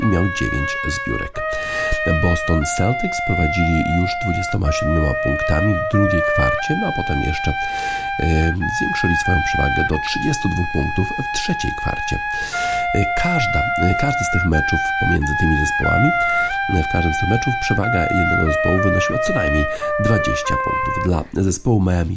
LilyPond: \new Staff \with { instrumentName = "trumpet" } { \time 4/4 \tempo 4 = 91 cis''2 dis''2 | f''2. dis''4~ | dis''4 d''4 g''2~ | g''4 gis''4 g''4 gis''4~ |
gis''2. f''4~ | f''2 g''4 gis''4 | f''4 g''2 f''4 | dis''8 d''8 dis''4 d''4 c''4 | }